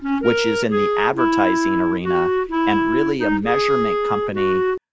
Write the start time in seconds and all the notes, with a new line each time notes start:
0.00 C#4
0.21 A#4
0.69 G#4
1.13 E4
2.01 F#4
2.48 E4
3.16 D#4
3.42 G#4
4.32 F#4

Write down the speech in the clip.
which is in the advertising arena and really a measurement company